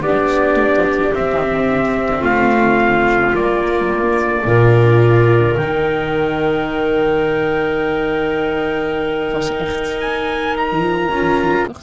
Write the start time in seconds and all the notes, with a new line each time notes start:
0.00 B3 G4 D5
0.06 D4
1.13 C4 E5
2.19 A3 F4 F5
3.34 A#3 D5
4.44 A#2 F4 A#4
5.57 D#3 D#4 G5
9.44 D#4
10.00 G#5
10.56 A#5
11.09 C#4 F4